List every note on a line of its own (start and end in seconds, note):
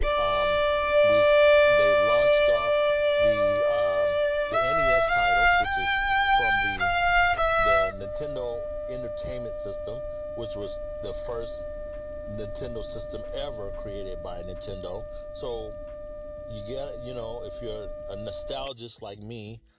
0.03 4.52 D5
4.52 5.08 E5
5.08 5.64 F5
5.64 6.77 G5
6.79 7.36 F5
7.37 7.90 E5
7.90 18.66 D5